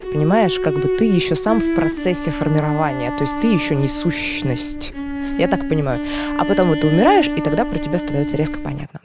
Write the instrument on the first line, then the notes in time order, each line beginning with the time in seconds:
viola
0.03 F#4
1.48 E4
1.97 D4
4.92 C#4
5.90 D4